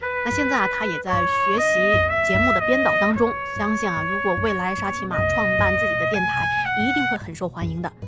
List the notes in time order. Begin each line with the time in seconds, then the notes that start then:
0.01 B4
1.07 C#5
1.57 D#5
2.09 E5
2.60 D#5
3.15 C#5
5.10 D#5
6.13 G#5
6.65 F#5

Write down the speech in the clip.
那现在啊，他也在学习节目的编导当中。相信啊，如果未来沙琪玛创办自己的电台，一定会很受欢迎的。